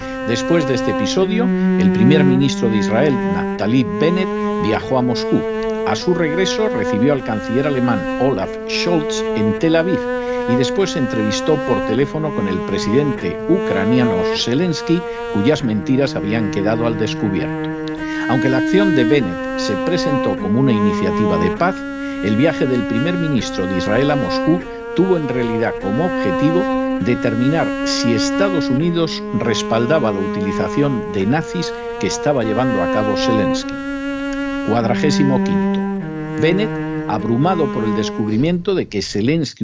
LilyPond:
\new Staff \with { instrumentName = "cello" } { \time 4/4 \tempo 4 = 50 c'4 fis4 g4 gis4 | a4 b4 c'4 a4 | b4 c'4 gis4 a4 | ais4 dis2 dis'4 |
c'4 gis4 cis'4. c'8~ | c'8 ais4 c'4 cis'4. | gis2 ais4 c'4 | cis'4 g4 dis4 gis4 | }